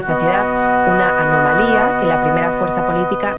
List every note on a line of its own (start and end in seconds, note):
0.00 3.37 B3
0.00 3.36 F#4
0.07 3.37 D#5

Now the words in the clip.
saciedad, una anomalía que la primera fuerza política